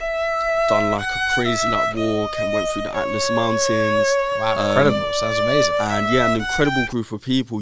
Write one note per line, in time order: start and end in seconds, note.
0.00 0.97 E5
0.97 1.44 F#5
1.44 1.93 E5
1.96 2.93 D#5
2.93 4.88 C#5
4.88 5.87 D5
5.89 6.38 E5
6.38 6.63 F#5
6.64 6.89 G5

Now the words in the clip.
done like a crazy like walk and went through the Atlas Mountains. Wow, Um, incredible! Sounds amazing. And yeah, an incredible group of people.